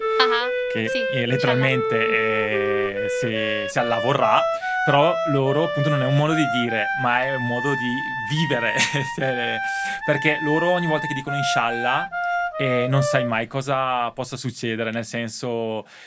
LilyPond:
\new Staff \with { instrumentName = "clarinet" } { \time 4/4 \tempo 4 = 144 a'4 b'4 c''4 b'4 | a'2 g'4 b'4 | cis''4 d''4 e''4 fis''4 | e''4 d''2 f''4 |
g''4 a''2. | ais''2 g''2 | a''2. f''4 | g''4 f''4 dis''4 d''4 | }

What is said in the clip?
Ah, che sì, eh, letteralmente eh, se, se Allah vorrà, però loro appunto non è un modo di dire, ma è un modo di vivere, perché loro ogni volta che dicono inshallah eh, non sai mai cosa possa succedere, nel senso